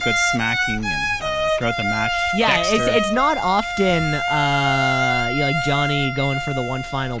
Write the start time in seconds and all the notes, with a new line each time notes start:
0.00 F5
0.38 F#5
0.82 G#5
1.20 D#5
1.61 F5
2.40 D#5
3.17 F5